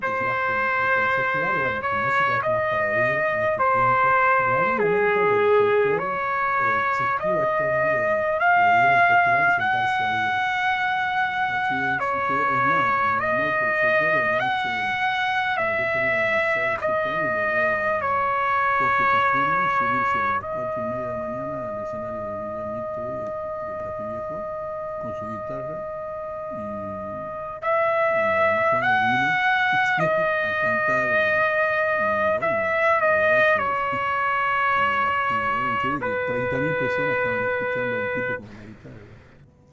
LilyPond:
\new Staff \with { instrumentName = "trumpet" } { \time 4/4 \tempo 4 = 50 c''4. cis''8 dis''4 c''4 | gis'4 cis''4 dis''4 f''4 | fis''2 cis''4 dis''4 | fis''4 e''4 dis''4 cis''4~ |
cis''4 dis''2.~ | dis''2. e''4 | fis''4 dis''2 e''8 dis''8 | cis''2 b'2 | }